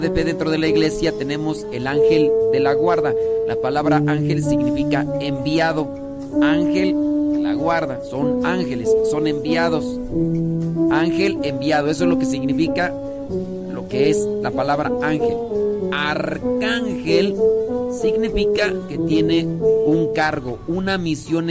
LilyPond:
\new Staff \with { instrumentName = "tuba" } { \time 4/4 \tempo 4 = 95 fis4 gis2 a4~ | a2 d4 d'4 | cis'2 d'2 | cis'4 b4 a4 b4 |
e4 e'4 cis'4 c'4 | cis'4 fis4 gis4 cis'8 b8 | ais8 gis8 fis4 b4 g8 a8 | b8 a8 gis8 fis8 e16 gis16 e8 a4 | }